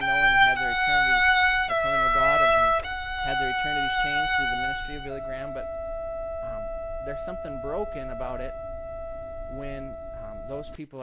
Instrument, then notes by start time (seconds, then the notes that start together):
violin
0.00 G5
0.55 F#5
1.69 E5
2.83 F#5
5.08 E5